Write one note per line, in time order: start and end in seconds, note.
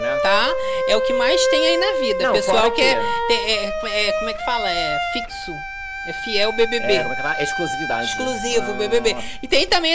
0.00 0.42 D5
0.42 2.59 C5
2.59 3.48 A#4
3.52 4.38 D#5
4.38 5.26 F5
5.29 9.69 G5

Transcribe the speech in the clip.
né? Tá? É o que mais tem aí na vida. Não, Pessoal que é, que- tem- é- é- Como é que fala? É fixo. É fiel BBB. É, como é que fala? Exclusividade. Exclusivo Ah. BBB. E tem também